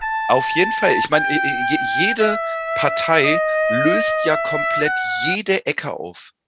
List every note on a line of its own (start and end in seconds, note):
0.00 1.07 A5
1.11 2.18 G5
2.19 3.23 E5
3.23 4.29 D#5
4.29 4.82 E5
4.84 5.35 F#5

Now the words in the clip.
Auf jeden Fall. Ich meine, jede Partei löst ja komplett jede Ecke auf.